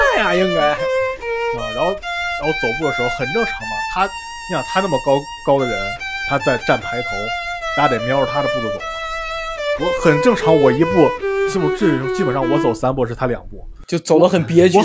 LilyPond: \new Staff \with { instrumentName = "violin" } { \time 4/4 \tempo 4 = 150 dis''4 d''4 c''4 ais'4 | dis''4 f''4 g''4 f''4 | g''4 a''4 ais''2~ | ais''2 f''4 g''4 |
a''8 g''8 f''2 e''4 | d''2 e''2 | d''8 c''8 b'4 a'4 b'4 | g'4 fis'8 e'8 fis'4 e'4 | }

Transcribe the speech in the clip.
呀，应该。啊。然后然后走步的时候很正常嘛，他你想他那么高高的人，他在站排头，大家得瞄着他的步子走嘛。我很正常，我一步这么这基本上我走三步是他两步，就走的很憋屈呗。